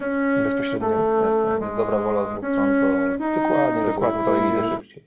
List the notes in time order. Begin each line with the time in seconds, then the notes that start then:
0.00 C#4
0.80 A3
1.59 G#3
2.41 C#4
3.19 D#4
4.00 E4